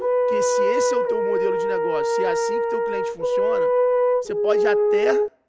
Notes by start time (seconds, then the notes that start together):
0.00 B4
1.04 A#4
3.19 B4
4.25 G#4